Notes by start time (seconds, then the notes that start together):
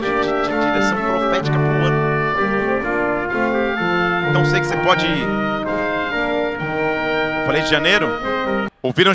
0.00 A#3 D4 G4 D5
0.26 E5
0.48 A3 A4 F5
0.72 G3
0.94 A3 C#4 E5
1.20 G4
1.41 D3 A3 F#4 D5
2.36 G3 A#3 G4
2.58 A3 C4
2.81 A#3 D4 F4
3.28 A3 C4 F5
3.53 G4
3.76 F3 F4 A4
4.22 D3 A#4
4.69 D#3 G5
4.93 F3 D#4
5.06 D4
5.16 G3 D#4 D#5
5.64 G#3 C5 F5
6.09 A#3 D4 A#4
6.58 D#3 D#4 G5
7.78 D#5
7.99 A#3
8.19 G#3 C4 C5
8.43 G3 A#4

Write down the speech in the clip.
de, de, de direção profética para o ano. Então sei que você pode. Eu falei de janeiro? Ouviram